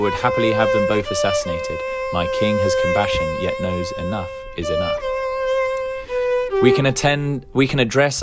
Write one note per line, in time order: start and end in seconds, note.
0.00 0.19 B4
0.19 1.03 C5
1.05 1.43 D5
1.43 4.58 C5
4.62 5.00 D5
5.00 6.05 C5
6.08 6.49 B4
6.49 6.91 G4